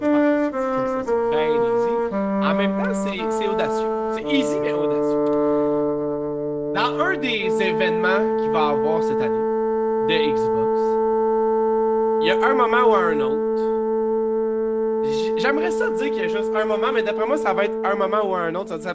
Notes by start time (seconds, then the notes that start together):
0.00 D4
0.52 C4
1.06 A#3
2.10 G3
3.17 A3
4.21 D3
7.37 A3